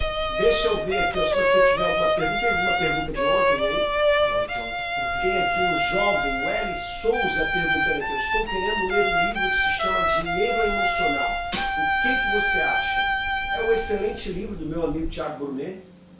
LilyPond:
\new Staff \with { instrumentName = "violin" } { \time 4/4 \tempo 4 = 135 dis''2 f''8 dis''8 cis''4 | dis''4 f''2 cis''4 | d''2 f''2~ | f''1 |
g''2 a''4 ais''4 | f''4 g''4 e''4 f''4~ | f''2 g''2~ | g''1 | }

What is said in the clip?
Deixa eu ver aqui, ó, se você tiver alguma pergunta. Tem alguma pergunta de ontem aí? Não, de ontem foram Tem aqui um jovem, o Eli Souza, perguntando aqui. Eu estou querendo ler um livro que se chama Dinheiro Emocional. O que, que você acha? É um excelente livro do meu amigo Tiago Brunet.